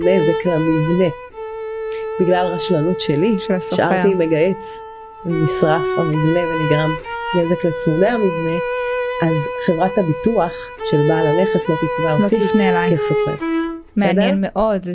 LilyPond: \new Staff \with { instrumentName = "violin" } { \time 4/4 \tempo 4 = 139 a'4 b'2 a'4~ | a'1~ | a'1~ | a'16 fis'2 b'4.~ b'16~ |
b'16 ais'4 b'2~ b'8.~ | b'1~ | b'4 a'2 b'4~ | b'8 a'4. gis'4 e'4 | }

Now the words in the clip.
נזק למבנה בגלל רשלנות שלי שארתי מגהץ נשרף המבנה ונגרם נזק לצמודי המבנה אז חברת הביטוח של בעל הנכס לא תתבע לא אותי תפנה כסוחר. מעניין מאוד זה